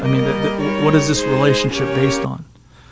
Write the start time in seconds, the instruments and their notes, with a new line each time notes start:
0.00 cello G3, viola A#3, violin A#4 D#5
0.58 viola D#4, violin C#5
1.12 cello G#3, violin G#4 C5
1.67 cello A#3, viola C#4, violin G4 C#5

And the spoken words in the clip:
I mean, what is this relationship based on?